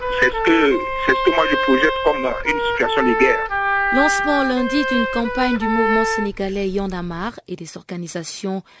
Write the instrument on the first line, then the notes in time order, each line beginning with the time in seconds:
oboe
0.00 B4
0.32 A4
0.70 C5
2.44 A#4
2.81 A4
3.49 G4
4.55 C5
5.23 B4
5.60 A4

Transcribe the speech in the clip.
c'est ce que ce que moi je projette comme une situation de guerre. Lancement lundi d'une campagne du mouvement sénégalais Yandamar et des organisations